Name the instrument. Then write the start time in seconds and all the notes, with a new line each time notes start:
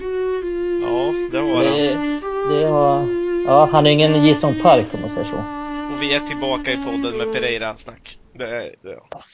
viola
0.00 F#4
0.42 F4
1.31 E4
1.76 D4
2.21 G4
2.63 F4
4.01 D4
4.41 D#4
4.92 D4
6.65 C#4
7.09 A3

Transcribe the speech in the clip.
Ja, det har han. Det, det har, ja, han är ingen Jason Park om man säger så. Och vi är tillbaka i podden med Pereira-snack. Det, det,